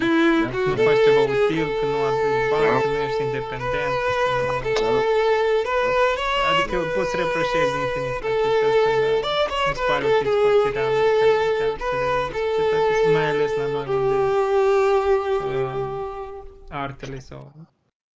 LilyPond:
\new Staff \with { instrumentName = "violin" } { \time 4/4 \tempo 4 = 117 e'4 fis'8 a'4 gis'8 a'4~ | a'2. b'4~ | b'4 a'2 b'4 | cis''4 b'2. |
a'2 d''8 cis''8 b'8 a'8 | gis'4 a'2 b'4 | a'2. g'4~ | g'1 | }